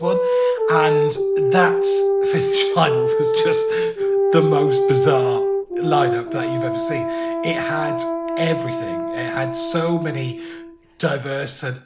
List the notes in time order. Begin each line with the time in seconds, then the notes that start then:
0.00 B4
0.57 A4
1.15 G4
2.83 A4
3.96 G4
5.70 F4
6.25 E4